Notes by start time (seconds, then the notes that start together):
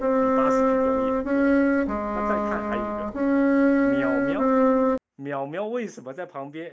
0.00 C4
1.24 C#4
1.87 G#3
3.13 C#4
4.37 C4